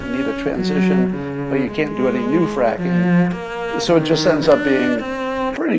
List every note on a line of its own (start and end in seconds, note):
0.00 0.54 C#4
0.57 1.12 F#3
1.12 1.67 C#3
1.67 2.78 G#3
2.78 3.31 F3
3.31 3.87 A#3
3.88 4.43 D#3
4.48 4.99 D4
4.99 5.55 C4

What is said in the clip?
we need a transition, but you can't do any new fracking. So it just ends up being pretty